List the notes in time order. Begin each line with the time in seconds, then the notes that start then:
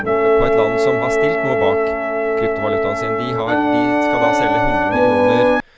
0.00 A3 C#4 A4 E5
3.45 D4 F#5
4.18 C#4
4.89 B3 B4 G#5